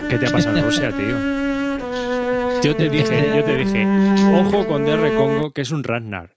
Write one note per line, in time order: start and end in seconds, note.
0.00 0.90 D4
0.90 1.79 C#4
1.79 2.68 B3
2.68 3.59 A3
3.60 4.51 G3
4.55 5.43 A3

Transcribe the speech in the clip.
¿Qué te ha pasado en Rusia, tío? Yo te dije, yo te dije, ojo con DR Congo, que es un Ragnar.